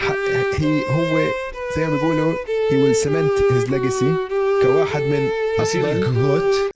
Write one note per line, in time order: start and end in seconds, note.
0.00 0.60 G4
0.60 1.52 C5
1.53 2.45 B4
2.47 3.06 A4
3.06 3.68 G4
3.69 4.29 F#4
4.29 4.89 G4
4.89 6.12 A4
6.14 6.71 G4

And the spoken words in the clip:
هي هو زي ما بيقولوا he will cement his legacy كواحد من بصير ال GROAT.